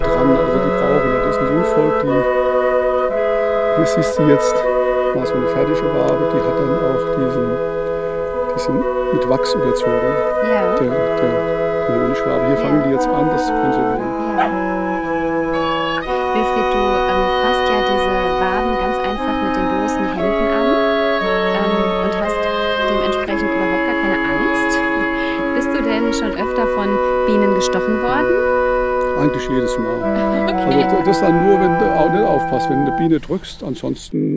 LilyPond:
<<
  \new Staff \with { instrumentName = "flute" } { \time 4/4 \tempo 4 = 58 e''2 dis''4 e''4 | dis''4 e''2.~ | e''4. dis''4 e''4.~ | e''8 fis''4 gis''2 fis''8~ |
fis''2~ fis''8 gis''4 e''8~ | e''8 dis''2 cis''4.~ | cis''4. dis''2~ dis''8~ | dis''4 e''8 fis''8 g''2 | }
  \new Staff \with { instrumentName = "oboe" } { \time 4/4 b'1~ | b'1~ | b'1~ | b'2. cis''8 dis''8~ |
dis''2.~ dis''8 cis''8~ | cis''4. c''4 gis'4.~ | gis'4 ais'8 b'2~ b'8~ | b'1 | }
  \new Staff \with { instrumentName = "clarinet" } { \time 4/4 gis'2 fis'4 gis'4 | a'8 fis'8 gis'2.~ | gis'8 fis'8 gis'8 a'8 b'16 a'16 gis'4.~ | gis'8 dis'4 e'2 fis'8~ |
fis'2~ fis'8 dis'4 gis'8~ | gis'8 a'4 gis'8 fis'8 e'4.~ | e'4. fis'2~ fis'8~ | fis'4 e'2. | }
  \new Staff \with { instrumentName = "bassoon" } { \time 4/4 e8 fis8 gis8 a8 b4 gis4 | b4 e2. | b2~ b8 e4 e'8~ | e'8 b8 a8 gis8 fis8 e4 b8~ |
b2~ b8 c'4 cis'8~ | cis'8 fis4 gis4 cis4.~ | cis8 cis'4 b2~ b8~ | b4 g8 fis8 e2 | }
>>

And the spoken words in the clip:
dran, also die brauchen noch. Das ist ein Jungvolk, die. Hier siehst du jetzt mal so eine fertige Wabe, die hat dann auch diesen, diesen mit Wachs überzogen, Ja. der, der, die Honigwabe. Hier Ja. fangen die jetzt an, das zu konservieren. Ja. Wilfried, du ähm, fasst ja diese Waben ganz einfach mit den bloßen Händen an ähm, und hast dementsprechend überhaupt gar keine Angst. Bist du denn schon öfter von Bienen gestochen worden? Eigentlich jedes Mal. Also d- das dann nur, wenn du auch nicht aufpasst. Wenn du eine Biene drückst, ansonsten